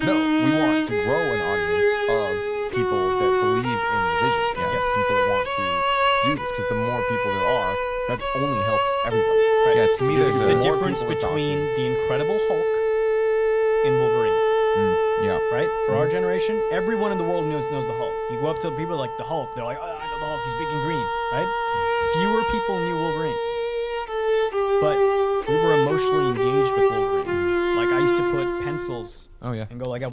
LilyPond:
\new Staff \with { instrumentName = "violin" } { \time 4/4 \tempo 4 = 66 dis'4 gis'2 fis'4 | ais'4 b'4 cis''4 b'4~ | b'4 cis''4 a'4 g'4 | a'1~ |
a'1~ | a'2 ais'2~ | ais'2~ ais'8 a'8 g'4 | a'8 fis'8 g'4 f'2 | }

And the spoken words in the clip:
No, we want to grow an audience of people that believe in the vision and Yes. people that want to do this because the more people there are that only helps everybody Right. Yeah, to me, there's the a difference people to talk to. between the Incredible Hulk and Wolverine. Mm, yeah. right? For our mm-hmm. generation, everyone in the world knows knows the Hulk. You go up to people like the Hulk, they're like, oh, I know the Hulk, he's big and green, right? Mm. Fewer people knew Wolverine, but we were emotionally engaged with Wolverine. Mm-hmm. Like I used to put pencils Oh yeah. and go like that.